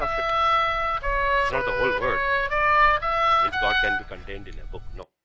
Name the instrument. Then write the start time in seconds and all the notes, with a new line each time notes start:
oboe
0.00 E5
1.02 C#5
1.52 B4
2.00 C#5
2.50 D5
3.01 E5
3.51 F#5